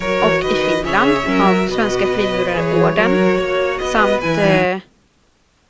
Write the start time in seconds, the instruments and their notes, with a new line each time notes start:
0.00 cello F#3, viola F#4, violin A#4 C#5
0.21 cello E3
0.41 cello D#3, violin B4 D#5
0.82 cello C#3, viola G#4, violin C#5 E5
1.24 cello F#3, viola C#4, violin A#4
1.46 viola F#4
1.67 cello B2, violin B4 D#5
2.52 cello E3, viola G#4, violin C#5
2.94 cello F#3, viola F#4, violin A#4
3.37 cello A#3, violin C#5
3.78 cello B3, violin B4 D#5
4.20 cello E3, viola E4, violin G#5
4.44 viola D#4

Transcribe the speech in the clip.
och i Finland av Svenska Frimurarorden samt eh,